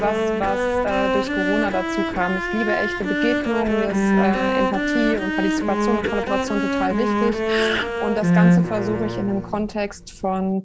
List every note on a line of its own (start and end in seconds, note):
0.00 0.43 A3
0.45 0.88 B3
0.88 1.27 C4
1.27 1.70 D4
1.71 2.14 E4
2.16 3.03 F4
3.04 3.44 D4
3.44 3.66 A#3
3.67 3.89 A3
3.92 4.33 G3
4.33 4.74 C4
4.74 5.17 D4
5.18 5.61 D#4
5.61 6.04 G#3
6.06 6.27 A#3
6.27 6.47 C4
6.47 6.90 C#4
6.90 7.32 G#3
7.32 7.75 A3
7.78 8.22 A#3
8.22 8.64 F3
8.64 9.50 A#2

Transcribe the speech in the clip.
was, was äh, durch Corona dazu kam. Ich liebe echte Begegnungen. Mir ist äh, Empathie und Partizipation und Kollaboration total wichtig. Und das Ganze versuche ich in dem Kontext von